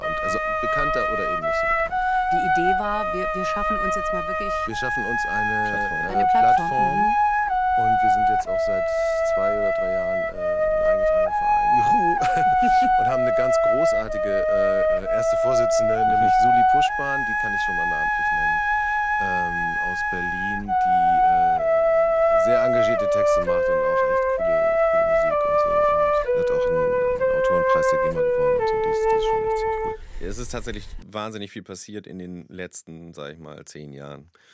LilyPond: \new Staff \with { instrumentName = "flute" } { \time 4/4 \tempo 4 = 64 dis''4. e''8 fis''4 dis''4~ | dis''4 gis''4. fis''8 gis''4 | fis''4 e''2 dis''4 | gis''4 fis''4 e''4 dis''4 |
e''4 fis''4 gis''2~ | gis''2 fis''4 e''4~ | e''8 d''8 c''4 e''4 d''4 | b'4 c''4 b'8 a'4. | }